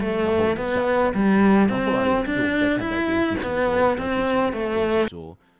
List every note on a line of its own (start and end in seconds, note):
0.00 0.56 A3
0.56 1.13 B3
1.14 1.68 G3
1.68 2.25 C4
2.25 2.79 D4
2.79 3.36 E4
3.42 3.97 B3
3.97 4.52 C4
4.52 5.08 A3